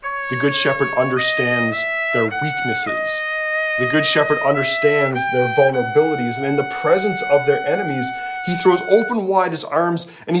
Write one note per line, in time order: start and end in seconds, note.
0.02 1.16 C#5
1.16 1.71 D#5
1.71 2.29 E5
2.31 2.86 F#5
2.86 4.54 D#5
4.54 5.11 E5
5.14 5.71 G5
5.73 9.16 F#5